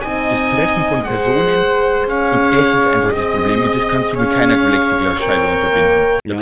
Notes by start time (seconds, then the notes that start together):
0.00 C4 D#4 D#5 G#5
1.03 G#3 G#4 C5 F#5
2.06 C#4 C#5 F5
3.10 C4 D#5
4.14 C#4 C#5 F5
5.18 C4 A#4 G5
5.70 A#3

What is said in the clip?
das Treffen von Personen und das ist einfach das Problem und das kannst du mit keiner Plexiglasscheibe unterbinden. Da Ja.